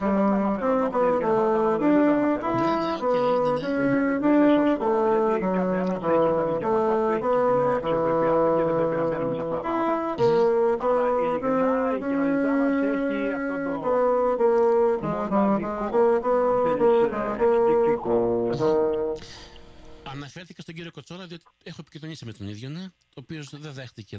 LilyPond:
\new Staff \with { instrumentName = "bassoon" } { \time 4/4 \tempo 4 = 100 g4 c'8 b8 a4 d'4 | e'4 b4 cis'4 d'4 | a4 fis4 e4 a4 | b4 e2. |
e'4 ais4 b4 c'4 | cis'2. b4 | ais4 gis8 g8 gis8 ais8 b4 | ais8 gis8 ais4 ais,4 dis4 | }